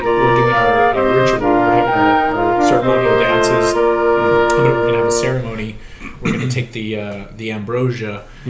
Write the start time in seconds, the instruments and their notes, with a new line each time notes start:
0.00 bassoon A#3, clarinet F4, oboe D5, flute A#5
0.44 clarinet A#4
0.51 flute F5
0.72 clarinet G#4
0.92 bassoon C4, clarinet G4, oboe C5, flute D#5
1.39 bassoon D4, clarinet F4, oboe A#4, flute F5
1.86 clarinet D#4, bassoon D#4, flute G5
2.33 clarinet F4, flute F5
2.56 bassoon D4
2.80 bassoon C4, clarinet G4, oboe C5, flute D#5
3.03 bassoon A#3
3.26 bassoon A3, clarinet F4
3.72 bassoon A#3, oboe A#4, flute D5